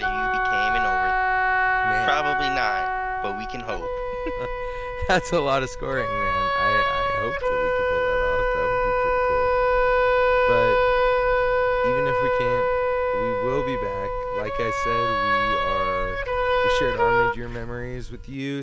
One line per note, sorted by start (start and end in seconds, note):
0.00 3.79 F#4
3.79 5.95 B4
5.95 7.40 C#5
7.41 14.45 B4
14.45 16.26 C#5
16.26 16.97 B4
16.97 17.33 A#4